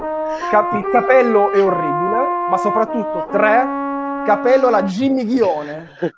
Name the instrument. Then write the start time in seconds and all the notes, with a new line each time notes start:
trombone
0.00 D#4
0.40 F4
0.83 G4
1.65 F4
2.87 D#4
3.29 C#4